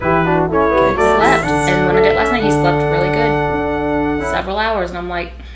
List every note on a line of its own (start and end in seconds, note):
0.00 0.49 E3
0.00 0.25 E4
0.00 0.25 G4
0.00 0.44 B4
0.25 0.49 D4
0.25 0.48 F#4
0.48 0.73 A3
0.48 0.69 C#4
0.48 0.95 E4
0.48 0.97 C#5
0.69 0.95 G3
0.69 0.93 B3
0.94 1.18 F#3
0.94 1.42 A3
0.94 1.19 F#4
0.94 1.20 D5
1.18 1.42 E3
1.18 1.43 G4
1.18 1.43 E5
1.42 1.91 D3
1.42 2.14 D4
1.42 4.42 A4
1.42 1.91 F#5
1.91 2.39 A3
1.91 2.39 E5
2.17 2.40 C#4
2.39 3.47 D3
2.39 4.19 D4
2.39 4.42 F#5
3.50 4.19 D4
4.19 4.42 C#4
4.19 4.42 E4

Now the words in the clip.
Goodness. he slept, and when I did it last night, he slept really good, several hours, and I'm like,